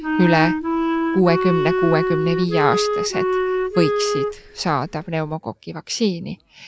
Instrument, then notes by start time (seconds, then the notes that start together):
clarinet
0.00 D#4
0.60 E4
1.23 F#4
2.47 G#4
3.10 F#4
3.70 G#4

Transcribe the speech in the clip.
üle kuuekümne, kuuekümne viie aastased võiksid saada pneumokoki vaktsiini